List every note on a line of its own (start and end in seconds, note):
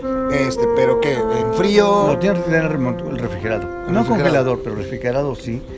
0.00 0.55 C4
0.55 1.12 A#3
1.13 1.70 A3
1.71 3.40 F3
3.40 4.52 F4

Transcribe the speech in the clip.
este, pero que en frío. Lo tienes que tener el refrigerado. El no refrigerado. congelador, pero refrigerado sí.